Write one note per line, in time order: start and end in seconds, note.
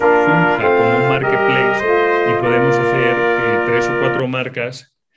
0.00 0.60 A#3
0.00 0.58 D4
0.00 1.22 F4
0.00 0.59 A#4
0.58 1.19 A3
0.58 1.19 C4
0.58 1.20 F5
1.19 1.80 G3
1.19 1.81 G4
1.19 1.79 A#4
1.19 2.42 D#5
1.79 2.41 A3
1.79 4.20 F4
1.79 2.40 C5
2.42 4.20 A#3
2.42 4.20 A#4
2.42 4.20 D5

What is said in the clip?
funja como un marketplace y podemos hacer que tres o cuatro marcas